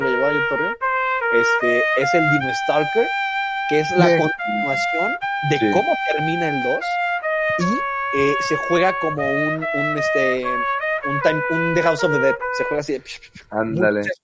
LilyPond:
\new Staff \with { instrumentName = "trumpet" } { \time 4/4 \tempo 4 = 150 ais'2 c''4 ais'4 | dis''4 f''4 g''2~ | g''2. f''4~ | f''4 g''2.~ |
g''4 f''4 dis''4 cis''4~ | cis''2. dis''4 | e''4 dis''4 cis''4 dis''8 cis''8 | b'2 ais'4 b'4 | }